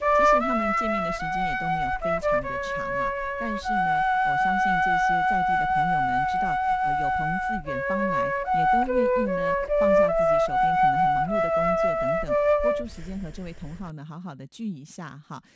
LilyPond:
\new Staff \with { instrumentName = "flute" } { \time 4/4 \tempo 4 = 149 d''4 e''2 fis''4~ | fis''4 e''8 d''8 cis''2~ | cis''4 fis''2.~ | fis''1~ |
fis''2. cis''4~ | cis''4 fis''4 b'4 cis''4 | d''4 e''4 fis''2 | e''2~ e''8 d''4. | }